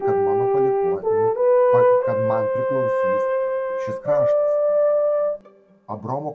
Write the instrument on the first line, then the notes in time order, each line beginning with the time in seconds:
horn
0.00 G4
1.03 A4
1.35 B4
2.02 C5
4.04 D5